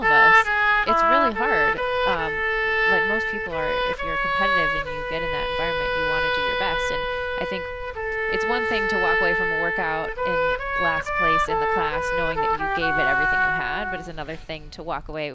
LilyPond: \new Staff \with { instrumentName = "oboe" } { \time 4/4 \tempo 4 = 136 a'4 gis'4 e'4 a'4 | b'4 a'2. | b'4 cis''2 b'4~ | b'1~ |
b'2 a'2~ | a'2. b'4 | cis''4 d''4 a'4 b'4 | a'8 g'8 fis'2. | }